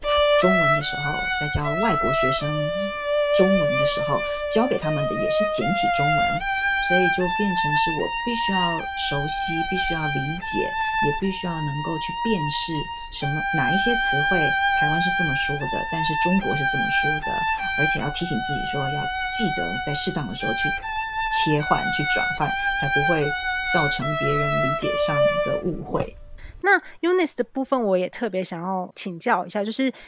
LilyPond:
\new Staff \with { instrumentName = "violin" } { \time 4/4 \tempo 4 = 75 d''8 e''8 fis''4 e''4 d''4~ | d''2 dis''4 f''4 | g''4 a''4 ais''4 g''4~ | g''4 a''4 ais''2~ |
ais''8 g''2. a''8~ | a''8 g''4 a''8 g''8 fis''4.~ | fis''4. g''8 a''4 fis''4 | g''4 fis''4 e''4 d''4 | }